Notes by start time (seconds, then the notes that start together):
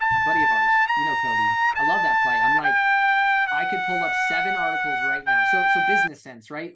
0.00 A5
0.87 A#5
1.75 A5
2.63 G5
3.47 F#5
5.26 G5